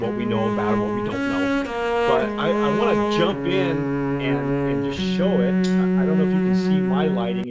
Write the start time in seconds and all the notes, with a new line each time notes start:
0.02 G#3
1.11 C#4
1.65 A#3
2.20 G#3
3.30 C#3
4.97 F#3